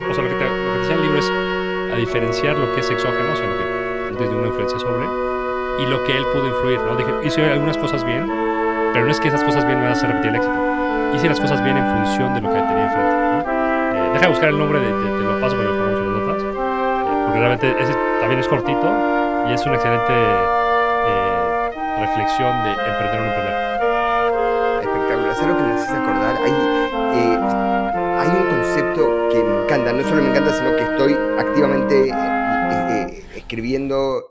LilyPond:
<<
  \new Staff \with { instrumentName = "flute" } { \time 4/4 \tempo 4 = 58 cis''2 e''2 | dis''2. e''4 | cis''4 fis''2 g''4 | f''4 e''4 d''2 |
g''4 c''4 f''2~ | f''4 g''4 f''2 | g''2 f''4. dis''8 | d''4 dis''4 c''4 f''4 | }
  \new Staff \with { instrumentName = "oboe" } { \time 4/4 ais'2 cis''2 | b'1 | a'2 b'2 | a'4 g'8 a'8 b'2 |
c''8 ais'8 a'4 ais'4 d''4~ | d''4 dis''2 d''8 c''8 | ais'4 c''4. ais'8 a'4 | ais'2. gis'4 | }
  \new Staff \with { instrumentName = "clarinet" } { \time 4/4 fis'1~ | fis'2. e'4~ | e'4 d'2. | c'8 d'8 e'8 f'8 g'2~ |
g'4 f'2 ais'4~ | ais'2 c''4 ais'8 gis'8 | g'8 f'8 dis'8 d'8 c'4 f'4~ | f'4 dis'2 c'4 | }
  \new Staff \with { instrumentName = "bassoon" } { \time 4/4 fis2 ais,2 | b,2 b8 a8 gis4 | a4 d'8 cis'8 b8 a8 g4 | a8 b8 c'4 g2 |
c'8 d'8 dis'4 d'4 ais4~ | ais4 dis'4 gis4 ais4 | dis'8 d'8 c'8 ais8 a8 g8 f4 | ais8 gis8 g8 dis8 gis8 g8 gis8 f8 | }
>>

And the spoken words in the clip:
o sea, lo que te, lo que te enseña el libro es a diferenciar lo que es exógeno, o sea, lo que no tienes ninguna influencia sobre, y lo que él pudo influir, ¿no? Dije, hice algunas cosas bien, pero no es que esas cosas bien me van a hacer repetir el éxito. Hice las cosas bien en función de lo que tenía enfrente, ¿no? Eh, deja de buscar el nombre, de, te, lo paso para que lo pongamos en las notas, eh, porque realmente ese también es cortito y es una excelente eh, reflexión de emprender o no emprender. Espectacular. ¿Sabes lo que me haces acordar? Hay, eh, hay un concepto que me encanta, no solo me encanta, sino que estoy activamente eh, escribiendo